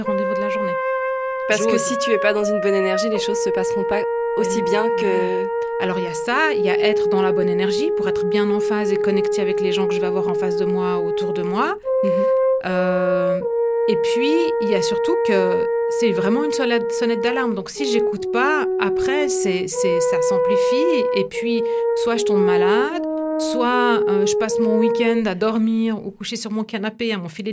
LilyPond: \new Staff \with { instrumentName = "horn" } { \time 4/4 \tempo 4 = 76 c''2 cis''4 dis''4 | ais'1 | gis'1~ | gis'2. c''4 |
cis''4 ais'2.~ | ais'2~ ais'8 gis'8 fis'4~ | fis'4 b'2 ais'4 | gis'4 dis'4 gis'4 ais'4 | }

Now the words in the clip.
rendez-vous de la journée. Parce que si tu es pas dans une bonne énergie, les choses se passeront pas aussi Elle- bien que. Alors il y a ça, il y a être dans la bonne énergie pour être bien en phase et connecté avec les gens que je vais avoir en face de moi, autour de moi. Mhm. Euh, et puis il y a surtout que c'est vraiment une sonnette, sonnette d'alarme. Donc si j'écoute pas, après c'est c'est ça s'amplifie et puis soit je tombe malade. Soit euh, je passe mon week-end à dormir ou coucher sur mon canapé à m'enfiler